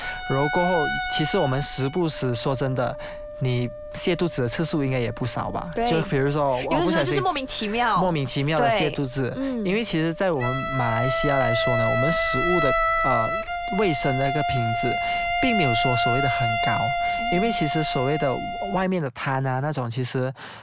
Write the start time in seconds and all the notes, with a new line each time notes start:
0.00 F#5
2.02 D5
10.40 E5
13.47 F5